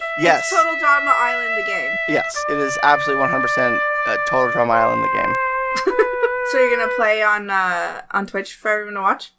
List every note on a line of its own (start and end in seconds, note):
0.00 2.33 E5
2.34 4.70 D5
4.71 5.88 C5
5.89 7.05 B4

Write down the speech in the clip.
yes It's Total Drama Island the game. yes it is absolutely 100% uh, total drama island the game So you're gonna play on uh on Twitch for everyone to watch?